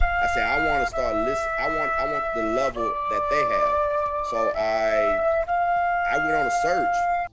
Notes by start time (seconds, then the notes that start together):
0.00 F5
0.91 E5
2.74 D5
4.54 E5
5.46 F5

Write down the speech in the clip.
I said, I want to start listen. I want, I want the level that they have. So I, I went on a search